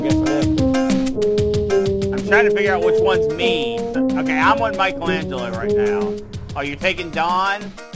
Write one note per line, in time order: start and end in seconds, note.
0.00 0.56 D#4
0.56 1.12 C4
1.15 1.68 G#3
1.68 2.24 G3
2.25 2.80 G#3
2.80 3.36 A3
3.40 3.94 A#3
3.94 4.45 C4
4.45 5.01 C#4
5.05 5.61 F#3
5.61 6.17 G#3